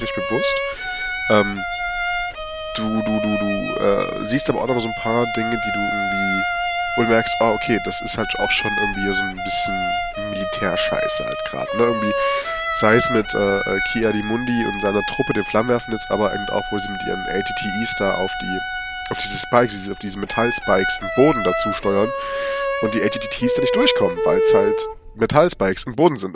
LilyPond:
\new Staff \with { instrumentName = "violin" } { \time 4/4 \tempo 4 = 77 cis''4 fis''4 f''4 dis''4~ | dis''2 f''2~ | f''2~ f''8 fis''8 gis''8 fis''8 | f''4 dis''2 cis''4 |
e''4 fis''4 gis''2 | fis''1~ | fis''2 gis''8 fis''8 e''4 | cis''2 b'4 a'4 | }